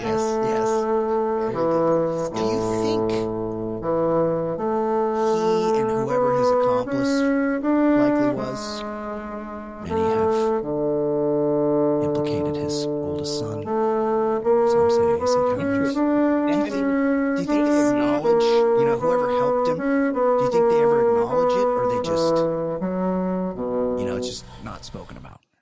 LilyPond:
\new Staff \with { instrumentName = "bassoon" } { \time 4/4 \tempo 4 = 79 a2 e4 a,4~ | a,4 e4 a2 | b4 cis'4 d'4 gis4~ | gis4 a4 d2~ |
d2 a4 ais4 | b8 cis'8 d'4 cis'4 d'4 | ais4 b4 cis'8 b8 ais4 | b4 e4 fis4 b,4 | }